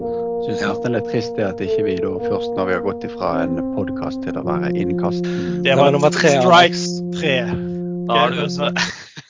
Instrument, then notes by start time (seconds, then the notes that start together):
tuba
0.00 A#3
1.64 A3
2.18 A#3
3.30 C4
4.43 F3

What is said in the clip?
Jeg synes det er litt trist det at ikke vi da først når vi har gått ifra en podkast til å være innkast. Mm. Det var nummer tre. Strikes tre. Da er du ute.